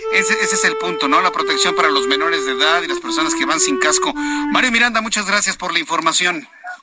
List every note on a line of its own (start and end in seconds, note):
0.00 1.36 A4
1.37 2.85 G4
2.85 2.99 F4
3.02 3.54 E4
3.54 4.09 F#4
4.11 4.65 D4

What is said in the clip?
Ese, ese es el punto, ¿no? La protección para los menores de edad y las personas que van sin casco. Mario Miranda, muchas gracias por la información.